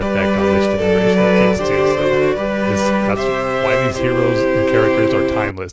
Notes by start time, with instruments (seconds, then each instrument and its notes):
0.00 cello G3, viola G4, violin B4 D5
0.78 cello F#3, violin A4, viola A4
1.15 violin B4
1.58 cello D3, viola G4, violin C5
1.99 viola F#4
2.34 cello G3, viola G4, violin B4
3.15 cello C3, violin C5 E5
3.92 viola E4, violin G4 C5